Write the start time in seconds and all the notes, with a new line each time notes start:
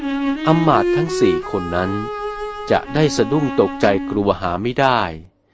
0.00 C#4
0.35 D#4
0.72 F4
1.06 F#4
1.41 G#4
2.84 C#4